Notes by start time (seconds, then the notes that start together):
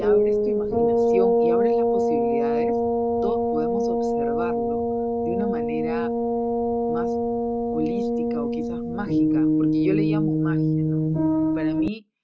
0.00 G#3
0.71 A#3
9.06 D#3
11.14 D#4